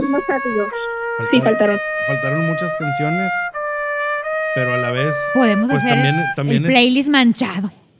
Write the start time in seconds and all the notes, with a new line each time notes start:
0.00 C#5
0.71 A#4
1.41 D#5
2.80 F5
3.53 D5
4.23 D#5
4.96 D5
5.68 G5